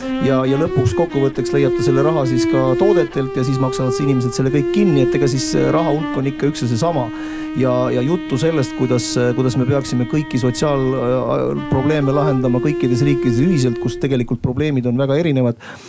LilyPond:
\new Staff \with { instrumentName = "viola" } { \time 4/4 \tempo 4 = 135 c'4 cis'8 fis'8 f'8 dis'8 f'4~ | f'4 e'4 f'4 g'4~ | g'2 f'2 | dis'4. d'8 dis'2~ |
dis'1~ | dis'1~ | dis'2 d'4 g'4 | f'1 | }